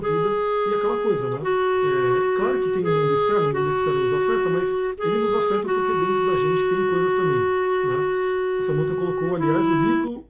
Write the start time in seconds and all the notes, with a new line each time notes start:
0.01 G#4
1.41 F#4
2.82 G#4
3.53 F#4
4.97 G#4
5.64 F#4
9.37 E4